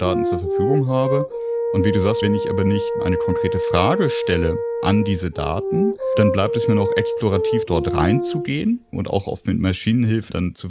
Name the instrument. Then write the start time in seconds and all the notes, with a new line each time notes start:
horn
0.00 F4
0.41 G4
0.86 C5
1.30 A#4
5.32 G#4
5.54 G4
5.98 C5
6.39 A#4
7.28 A4
7.67 F4